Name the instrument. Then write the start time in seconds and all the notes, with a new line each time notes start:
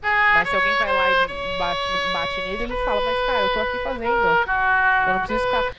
oboe
0.03 G#4
0.44 C#5
0.86 C5
1.27 C#5
2.69 B4
4.03 A#4
4.46 F#4
5.28 B4